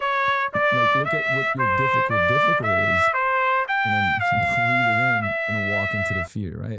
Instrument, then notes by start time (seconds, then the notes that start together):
trumpet
0.00 C#5
0.53 D5
1.04 E5
1.58 C5
2.09 D5
2.63 E5
3.13 C5
3.68 G5
4.20 F5
5.22 E5